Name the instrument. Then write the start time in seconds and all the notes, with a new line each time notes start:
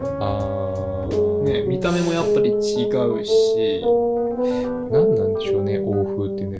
tuba
0.00 C#4
1.11 G#3
1.65 F#3
2.20 G#3
3.27 A3
3.82 A#3
4.36 B3
4.90 A3
5.44 G3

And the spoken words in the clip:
あー。ね見た目もやっぱり違うし。何なんでしょうね欧風ってね。